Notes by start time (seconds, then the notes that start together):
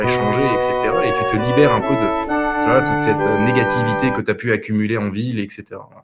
0.00 B2 F#4 B4 D#5
0.47 B3
0.89 A#3 C#5
1.36 B3 B4 D5
1.79 C#4 E4 A4 E5
2.26 D4 F#5
2.72 D3
3.17 G3 B4 G5